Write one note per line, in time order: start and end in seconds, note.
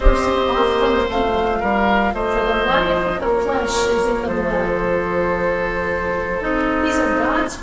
0.00 0.53 C4
0.00 1.07 G4
0.00 1.59 C5
0.00 1.06 D#5
0.55 1.09 A#3
1.07 1.62 A3
1.07 6.40 F4
1.07 2.14 F5
1.60 2.13 G3
1.60 2.13 A#4
2.13 2.67 A3
2.13 3.21 C5
2.13 3.21 D#5
2.67 3.21 F3
3.21 4.27 A#3
3.21 4.28 A#4
3.21 4.27 C#5
4.27 6.41 F3
4.27 7.49 A4
4.27 6.41 C5
6.40 7.49 C4
6.40 7.48 D#4
6.40 7.48 D#5